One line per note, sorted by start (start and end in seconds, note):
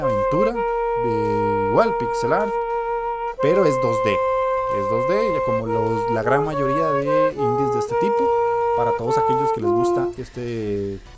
0.00 0.52 C5
0.52 3.35 A#4
3.37 5.63 C5
5.63 6.20 A#4
6.20 6.48 G#4
6.49 7.03 C#5
7.03 7.32 C5
7.32 7.87 G#4
7.87 9.01 A#4
9.03 9.58 A4
9.58 10.15 F4